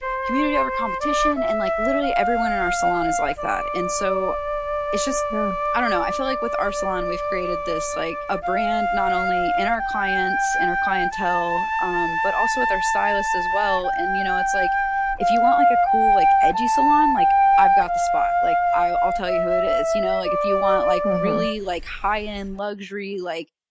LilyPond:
\new Staff \with { instrumentName = "flute" } { \time 4/4 \tempo 4 = 89 c''4. d''8 e''4 f''4~ | f''4 d''2.~ | d''1~ | d''8 f''2 g''4.~ |
g''8 a''2.~ a''8~ | a''8 g''2 f''4 g''8~ | g''8 a''4 g''4 f''4.~ | f''8 e''4. d''2 | }